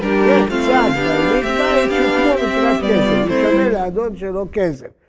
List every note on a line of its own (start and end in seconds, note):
0.00 0.47 G3
0.00 0.48 D4
0.00 0.50 G4
0.00 0.47 A#4
0.48 0.94 A3
0.48 0.95 C4
0.48 0.95 F4
0.48 1.42 F5
0.94 1.41 B3
0.94 1.42 D4
0.94 3.03 G4
1.42 1.88 C4
1.42 1.89 C4
1.42 1.89 E5
1.88 2.33 B3
1.88 2.34 D4
1.88 2.36 F5
2.33 2.79 C4
2.33 2.82 E5
2.79 3.27 G3
2.79 3.25 B3
2.79 3.28 D5
3.03 3.26 F4
3.27 3.50 A3
3.27 3.49 C4
3.27 3.75 E4
3.27 3.75 C5
3.49 3.75 G3
3.49 3.72 E4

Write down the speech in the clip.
יש צד ביליד בית שהוא כמו מקנת כסף, הוא שווה לאדון שלו כסף.